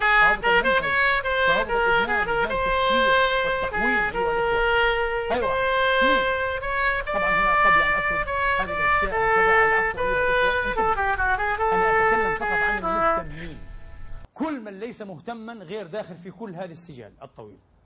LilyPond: \new Staff \with { instrumentName = "oboe" } { \time 4/4 \tempo 4 = 145 gis'4 ais'8 c''8 cis''4 c''4 | ais'4 gis'8 ais'8 c''2~ | c''4 gis'4 ais'2~ | ais'4 c''2. |
cis''4 d''2. | cis''4 d''4 a'2 | b'2 a'8 g'8 fis'8 gis'8 | a'2 gis'4 e'4 | }